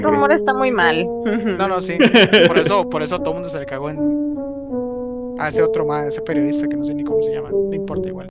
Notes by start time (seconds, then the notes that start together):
0.00 G#3
0.79 A#3
1.58 F#3
2.36 B3
3.17 C#4
3.95 D4
4.35 C#4
4.69 B3
5.53 A3
6.31 D4
7.08 A3
7.51 G3
7.93 F#3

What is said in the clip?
rumor está muy mal. No, no, sí. Por eso, por eso todo el mundo se le cagó en, a ese otro mae, ese periodista que no sé ni cómo se llama, no importa igual.